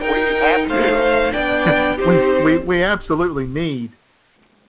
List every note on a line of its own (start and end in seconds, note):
0.00 0.67 D#4
0.00 1.32 D#4
0.00 0.65 A#4
0.00 0.65 G5
0.67 1.32 A3
0.67 1.33 C5
0.67 1.32 F5
1.32 1.99 B3
1.32 1.97 D4
1.32 1.95 D5
1.32 1.98 G5
1.95 2.65 C4
1.95 2.62 D#4
1.95 2.60 G4
1.95 2.65 C5